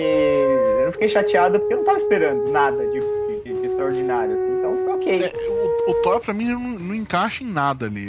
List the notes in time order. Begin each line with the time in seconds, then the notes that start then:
0.00 C5
0.94 G#4
3.45 F#4
5.32 A#4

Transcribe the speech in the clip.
Eu não fiquei chateado porque eu não tava esperando nada de, de, de extraordinário, assim. Então foi ok. É, o, o, Thor, pra mim, não, não, encaixa em nada ali.